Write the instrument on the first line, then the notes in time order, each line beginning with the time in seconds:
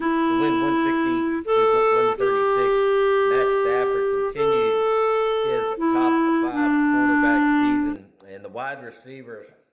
clarinet
0.00 E4
1.45 A4
2.17 G4
4.34 A4
5.77 E4
6.51 D4